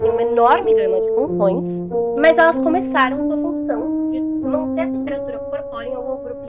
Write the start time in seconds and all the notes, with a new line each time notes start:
0.00 A#3
0.63 A3
1.27 F3
1.90 A#3
2.52 C4
3.15 D4
3.78 D#4
4.42 C4
5.06 C#4